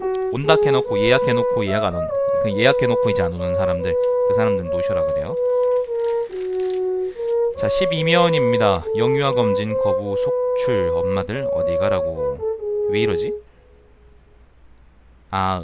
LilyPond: \new Staff \with { instrumentName = "horn" } { \time 4/4 \tempo 4 = 143 fis'4 gis'4 b'2 | e''8 dis''8 cis''4 b'2 | cis''4 b'2 cis''4~ | cis''8 b'4. ais'4 fis'4~ |
fis'4 ais'4 cis''4 b'4~ | b'4 a'4 b'4 c''4 | b'2. cis''4~ | cis''4 b'8 a'8 gis'2 | }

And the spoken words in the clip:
온다 해놓고 예약해놓고 예약 안 온, 그 예약해놓고 이제 안 오는 사람들. 그 사람들은 노쇼라 그래요. 자, 12면입니다. 영유아 검진 거부 속출 엄마들 어디 가라고. 왜 이러지? 아,